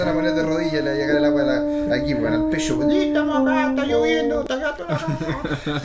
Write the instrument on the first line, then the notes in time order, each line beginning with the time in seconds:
tuba
0.02 D#4
1.11 D4
2.24 D#4
2.78 D4
3.32 C4
3.88 A#3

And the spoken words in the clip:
van a poner de rodillas, le va a llegar el agua a la- aquí, weón, al pecho, weón. "Sí, Estamos acá, está lloviendo, está gato acá.